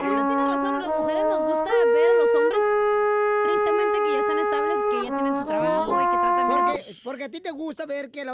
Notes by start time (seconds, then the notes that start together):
0.00 C#4
0.84 D#4
1.68 A#4
2.52 G#4
5.06 C#4
5.45 D#4
5.89 F4